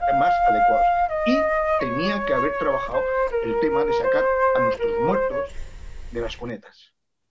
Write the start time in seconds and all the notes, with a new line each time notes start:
0.00 F5
1.08 D#5
1.79 C#5
2.92 C5
3.31 A#4
4.02 C5
4.78 A#4
5.12 C5
5.30 C#5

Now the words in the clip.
más adecuados. Y tenía que haber trabajado el tema de sacar a nuestros muertos de las cunetas.